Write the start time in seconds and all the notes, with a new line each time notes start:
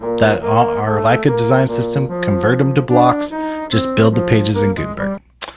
0.00 A#2
0.41 A#3
0.84 A3
1.27 A#3
1.66 A#2
2.08 F3
2.87 D4
3.30 D#4
3.70 C4
4.11 F3
4.53 A#3
4.75 G#3
4.97 G3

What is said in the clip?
that are like a design system. Convert them to blocks. Just build the pages in Gutenberg.